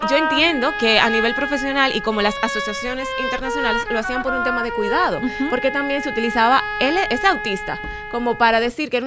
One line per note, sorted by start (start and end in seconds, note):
0.00 0.41 D#4
0.41 2.10 G#4
2.10 2.95 C#5
2.97 3.40 C5
3.43 3.85 A#4
3.85 4.02 G#4
4.02 4.23 F#4
4.25 4.67 F4
4.67 5.09 A#4
5.10 8.72 G#4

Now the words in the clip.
Yo entiendo que a nivel profesional y como las asociaciones internacionales lo hacían por un tema de cuidado, porque también se utilizaba él, ese autista como para decir que era